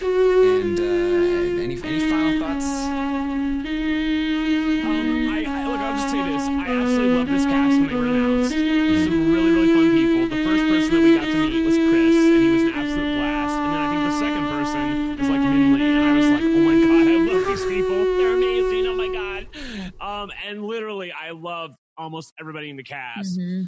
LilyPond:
\new Staff \with { instrumentName = "viola" } { \time 4/4 \tempo 4 = 99 fis'4 f'2 dis'4 | cis'2 dis'2~ | dis'4 cis'2 b4 | cis'4 b4 dis'4 e'4~ |
e'4 dis'4 e'8 dis'8 e'4~ | e'4 d'2.~ | d'4 cis'4 d'4 e'4~ | e'8 fis'16 g'16 fis'2. | }